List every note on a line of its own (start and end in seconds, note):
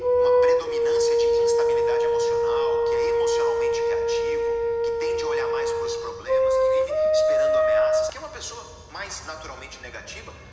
0.00 0.62 B4
0.64 6.26 A#4
6.26 6.89 C5
6.89 8.10 D#5